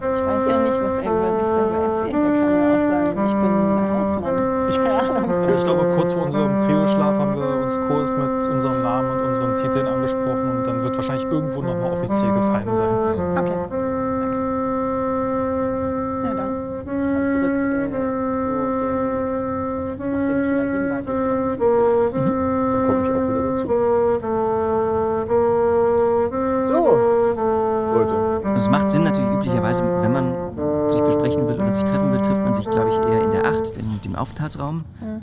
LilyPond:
\new Staff \with { instrumentName = "bassoon" } { \time 4/4 \tempo 4 = 57 c'4 a4 d'4 g4 | c'4 f4 g4 c'4~ | c'2. f8 g8 | a8 f8 c'2. |
cis'4 c'2 cis'4 | c'8 ais8 c'4. ais8 a4 | ais4 c'8 ais8 a4 g4 | f4 d4 g4 a4 | }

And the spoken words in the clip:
Ich weiß ja nicht, was er über sich selber erzählt. Er kann ja auch sagen, ich bin Hausmann. Ich- Keine Ahnung. Also ich glaube, kurz vor unserem Kryoschlaf haben wir uns kurz mit unserem Namen und unseren Titeln angesprochen und dann wird wahrscheinlich irgendwo nochmal Offizier gefallen sein. Okay. okay. Ja, dann. Ich komme zurück äh, zu dem, also nachdem ich in der sieben war, gehe ich wieder in die fünf. Dann komme ich auch wieder dazu. So, Leute. Also es macht Sinn natürlich üblicherweise, wenn man sich besprechen will oder sich treffen will, trifft man sich, glaube ich, eher in der 8, in dem Aufenthaltsraum.